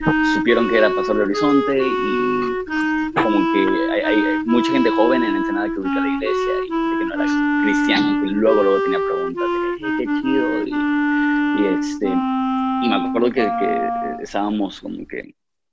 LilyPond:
\new Staff \with { instrumentName = "clarinet" } { \time 4/4 \tempo 4 = 135 dis'4 fis'2 gis'4 | fis'2 dis'4 e'4~ | e'4 dis'4 e'2~ | e'4 cis'4 fis'4 e'4 |
d'2. g'4~ | g'4 f'4 dis'8 d'8 dis'4 | d'2. c'4~ | c'2 ais2 | }